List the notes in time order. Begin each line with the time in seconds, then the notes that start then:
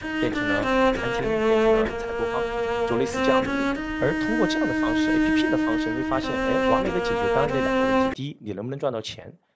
0.01 D#4
0.33 D4
0.63 C4
0.96 A#3
1.22 A3
1.89 A#3
3.13 C4
3.45 C#4
3.75 D#4
6.23 C4
6.87 A#3
7.49 C4